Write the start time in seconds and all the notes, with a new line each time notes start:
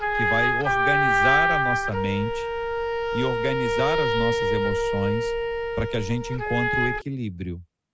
0.00 G#4
0.64 G4
1.93 A#4
6.38 G#4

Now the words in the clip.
que vai organizar a nossa mente e organizar as nossas emoções para que a gente encontre o equilíbrio.